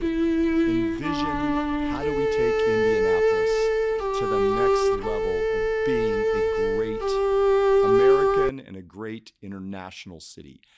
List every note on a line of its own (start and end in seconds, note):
0.01 1.01 E4
1.01 1.99 D4
1.99 3.99 A4
3.99 4.99 G4
5.03 7.00 A4
7.00 8.49 G4